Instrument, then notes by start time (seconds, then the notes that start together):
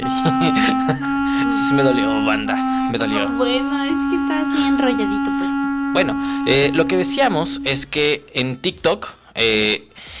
clarinet
0.00 C4
0.98 C#4
2.44 C4
2.95 C#4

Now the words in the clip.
Eso sí me dolió, banda. Me dolió. No, bueno, es que está así enrolladito, pues. Bueno, eh, lo que decíamos es que en TikTok, eh,